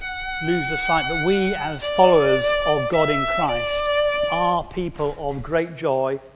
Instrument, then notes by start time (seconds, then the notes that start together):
violin
0.00 F#5
1.81 D5
2.92 E5
3.48 D5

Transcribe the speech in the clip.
lose the sight that we, as followers of God in Christ, are people of great joy